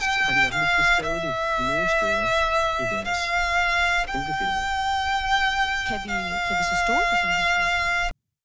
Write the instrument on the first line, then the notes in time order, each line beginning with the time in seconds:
violin
0.00 G5
0.51 F5
1.03 E5
3.04 F5
4.07 G5
6.07 F5